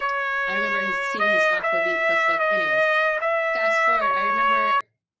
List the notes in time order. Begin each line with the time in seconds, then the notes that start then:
0.00 C#5
1.18 D#5
1.62 E5
2.39 D#5
3.20 E5
4.00 C#5